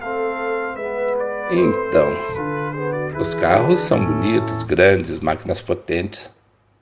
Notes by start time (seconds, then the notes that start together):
0.00 A3 C4 A4 F5
0.74 G#3 B4 E5
0.81 B3
1.19 D5
1.57 A3 C4 C5
1.93 E4 A4
2.34 D3 F4 B4
2.72 B3 G#4 C5
2.92 F#4 D5
3.11 E3 E4 G#4 B4
3.53 D4
3.90 A2 C#4 E4 A4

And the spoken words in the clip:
Então, os carros são bonitos, grandes, máquinas potentes.